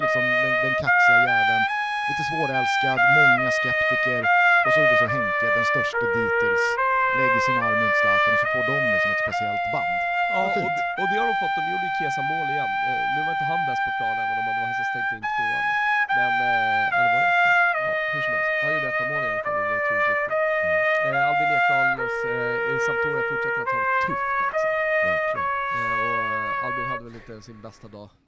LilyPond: \new Staff \with { instrumentName = "trumpet" } { \time 4/4 \tempo 4 = 71 dis''4 f''8 g''8 gis''4 g''8 f''8 | dis''4 f''8 dis''8 d''4 ais'4 | c''4 d''4 dis''4 f''4~ | f''4 g''2.~ |
g''2 gis''4 g''4 | f''4 dis''2 d''4 | dis''4 f''4 ais'2 | c''8 cis''8 dis''4 cis''2 | }